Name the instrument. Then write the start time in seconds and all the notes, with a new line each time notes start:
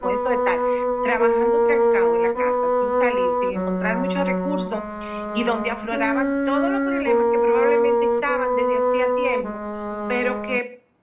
bassoon
0.01 B3
1.17 A#3
2.34 B3
3.54 F#3
4.70 G#3
5.90 C#4
7.04 A#3
8.24 B3
9.42 G#3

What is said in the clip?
con eso de estar trabajando trancado en la casa, sin salir, sin encontrar muchos recursos y donde afloraban todos los problemas que probablemente estaban desde hacía tiempo, pero que